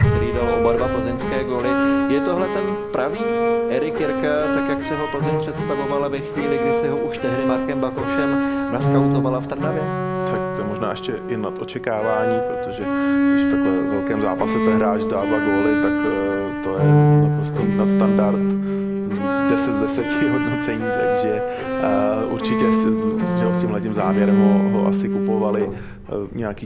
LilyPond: \new Staff \with { instrumentName = "double bass" } { \time 4/4 \tempo 4 = 75 gis8 ais8 c'8 gis8 cis'4 gis4 | ais4 c'8 cis'8 dis'8 dis8 gis4 | ais4 c'4 cis'4 cis4 | fis2. b4 |
cis'2 a4 d'4~ | d'4 d4 g2 | cis'4 d'4 b4 c'4 | a4 f4 g2 | }